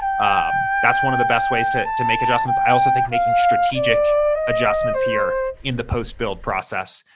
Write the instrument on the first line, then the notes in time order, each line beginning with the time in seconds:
flute
0.00 G5
1.84 A5
2.46 G5
3.10 F5
3.74 D5
4.34 D#5
4.93 C5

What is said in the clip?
Um, that's one of the best ways to, to make adjustments. I also think making strategic adjustments here in the post build process.